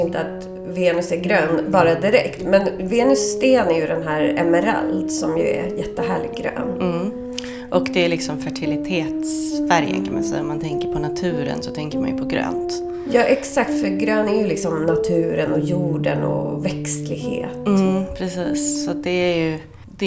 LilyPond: \new Staff \with { instrumentName = "tuba" } { \time 4/4 \tempo 4 = 101 fis2 f8 dis8 cis4 | fis4 gis4 cis'4 d'4 | dis'4 gis4 ais4 b4~ | b4 c'4. d'8 dis'4 |
d'4 e'4 f'4 b4 | c'4 f'4 cis'4 d'4 | g4 a4 d2~ | d4 b4 cis'4 d'4 | }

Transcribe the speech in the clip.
inte att Venus är grön bara direkt. Men Venus sten är ju den här emerald som ju är jättehärlig grön. Mm. Och det är liksom fertilitetsfärgen kan man säga. Om man tänker på naturen så tänker man ju på grönt. Ja, exakt. För grön är ju liksom naturen och jorden och växtlighet. Mm, precis, så det är ju det